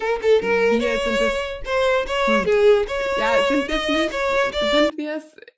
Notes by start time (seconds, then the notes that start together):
0.00 A#4
0.22 A4
0.42 A#4
0.79 C#5
1.65 C5
2.07 C#5
2.45 G#4
2.87 C#5
3.68 D#5
4.11 C#5
4.52 D5